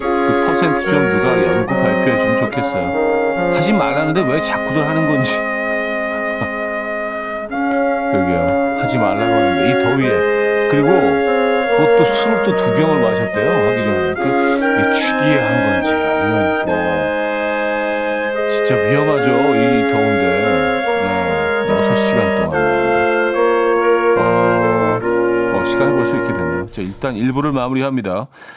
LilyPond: <<
  \new Staff \with { instrumentName = "trumpet" } { \time 4/4 \tempo 4 = 72 cis''2 dis''4 f''4~ | f''4 dis''2.~ | dis''4 f''2. | dis''4 f''2 dis''4~ |
dis''4 f''8 g''8 gis''4 g''4 | gis''2 dis''4 f''4~ | f''2 dis''4 f''4 | cis''4 c''4 ais'2 | }
  \new Staff \with { instrumentName = "clarinet" } { \time 4/4 gis'4 ais'4 gis'2~ | gis'1~ | gis'2. cis''4 | c''4 cis''2. |
c''4 gis'8 ais'8 c''4 ais'4 | c''2. cis''4~ | cis''2. c''4~ | c''8 ais'4 a'8 f'2 | }
  \new Staff \with { instrumentName = "horn" } { \time 4/4 f'4 fis'4 c'4 cis'4~ | cis'4 c'2.~ | c'4 cis'4. dis'8 f'8 fis'8 | gis'2 ais'2 |
gis'8 fis'8 f'8 dis'2~ dis'8~ | dis'2 gis'2~ | gis'4 ais'2 f'4~ | f'4.~ f'16 dis'16 cis'2 | }
  \new Staff \with { instrumentName = "bassoon" } { \time 4/4 cis'4 fis8 f8 fis8 gis8 cis8 dis8 | f8 cis8 gis2.~ | gis4 cis'4 cis4 cis'4 | gis4 cis'8 c'8 ais8 gis8 fis4 |
gis4 cis'4 c'8 cis'8 dis'4 | gis2. cis'4~ | cis'8 c'8 ais8 gis8 g4 a4 | ais4 f4 ais,2 | }
>>